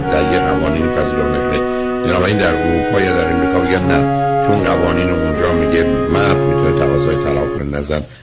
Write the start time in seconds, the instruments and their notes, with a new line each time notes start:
0.00 double bass F#3, viola C#4, clarinet A#4, flute F#5
0.62 flute E5
0.77 viola B3, double bass B3, clarinet F#4, flute D#5
2.28 double bass G#3, viola D#4, clarinet B4, flute F#5
3.04 viola C#4, double bass C#4, clarinet A#4
3.80 double bass C#3, clarinet G#4, flute F5
4.57 double bass F#3, clarinet A#4, flute D#5
5.34 double bass G#3, viola C4, clarinet G#4
6.09 double bass C#3, viola F4, flute C#5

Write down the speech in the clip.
در یه قوانین پذیرفته نشده. بنابراین در اروپا یا در امریکا بگن نه. چون قوانین اونجا میگه مرد می‌تونه تقاضای طلاق کنه نزن